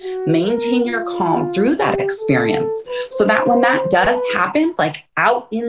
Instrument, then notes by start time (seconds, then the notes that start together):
horn
0.00 F#4
0.43 A#4
0.84 F4
1.76 G4
2.17 A4
2.86 B4
3.11 C5
3.97 B4